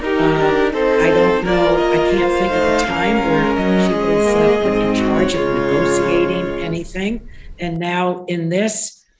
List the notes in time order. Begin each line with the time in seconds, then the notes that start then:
0.00 D#4 G4 A#4
0.38 D4
0.73 C4 A4 C5
1.42 A#3 F4 A#4 D5
1.77 D#5
2.16 C5 F5
2.49 A3 D#4
2.86 A#3 C#4 A#4
3.21 G#3
3.55 F#3 D#5
3.89 G#3 G#4
4.25 A#3
4.61 G#2 C4
4.98 F#4
5.14 C#5
5.31 C#3 G#3 F4